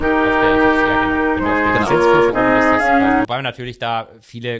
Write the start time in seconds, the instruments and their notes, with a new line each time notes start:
0.00 bassoon D#3, clarinet D#4, oboe G4, flute A#4
1.39 bassoon G#3, oboe G#4, flute C5
1.85 bassoon A#3, clarinet F4, oboe A#4, flute C#5
2.32 bassoon C4, clarinet D#4, oboe G#4, flute D#5
2.79 bassoon C#4, clarinet C#4, flute F5
2.98 clarinet D#4, flute F#5